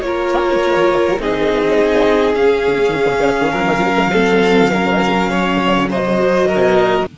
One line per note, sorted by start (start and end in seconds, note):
0.00 1.18 A#3
0.00 1.17 F4
0.00 1.21 A#4
0.00 1.19 C#5
1.17 2.34 C4
1.17 2.35 D#4
1.17 3.51 G#4
1.17 2.34 D#5
2.34 3.52 C#4
2.34 4.12 C#4
2.34 5.87 F5
3.51 7.07 F#3
3.51 4.10 A#4
4.12 4.70 C4
4.12 4.71 A4
4.73 5.91 C#4
4.73 5.30 A#4
5.30 5.89 C#5
5.90 7.07 F#4
5.90 6.48 C5
5.90 7.07 D#5
6.48 7.06 A#4